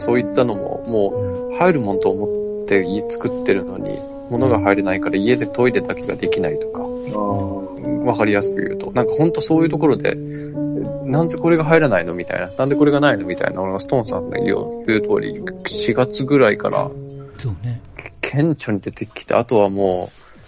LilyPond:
\new Staff \with { instrumentName = "tuba" } { \time 4/4 \tempo 4 = 111 d'4 cis'4 b4. a8 | gis4 ais4 b4 cis'4 | d'2 cis'8 b4 a8~ | a8 b4 cis'4 d'4 g8~ |
g8 a4 d2 d'8 | cis'8 b4 cis'2 d'8~ | d'8 cis'4. b8 ais4 gis8~ | gis8 fis8 gis2 cis4 | }